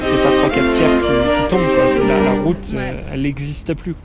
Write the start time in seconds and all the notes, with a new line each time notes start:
0.00 C4 D#4 G4 D#5
0.49 A3 C4 F4 F5
0.76 D#5
1.01 A#3 D5
1.23 D4 A#4
1.50 C4 D#4 G4 C5
1.98 G3 D4 A#4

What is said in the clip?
c'est pas trois quatre pierres qui, qui tombent quoi. C'est la, c'est- la route, ouais. euh, elle n'existait plus.